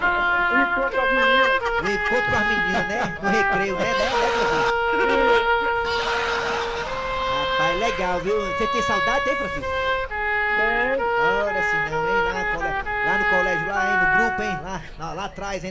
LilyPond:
\new Staff \with { instrumentName = "oboe" } { \time 4/4 \tempo 4 = 131 f'2 c''4. ais'8 | gis'2. g'4 | c''4 ais'2.~ | ais'2. c''4~ |
c''2 cis''2~ | cis''4 c''4 gis'2 | ais'4 gis'4 ais'4 gis'8 g'8 | gis'2 fis'2 | }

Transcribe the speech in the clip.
O encontro das meninas. O encontro com as meninas, né? No recreio, né? Né, né, Francisco? Rapaz, legal, viu? Você tem saudade, tem, Francisco? Tem. Ora, se não, hein? Lá no, cole... lá no colégio, lá, hein? No grupo, hein? Lá, lá, lá atrás, hein?